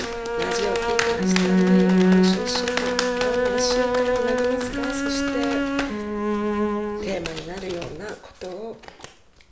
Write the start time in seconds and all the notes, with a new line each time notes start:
0.00 A#3
1.18 F#3
2.36 B3
4.72 C#4
5.89 G#3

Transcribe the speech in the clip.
ラジオを聴いてる人に今週1週間 どんな1週間になりますか？そしてテーマになるようなことを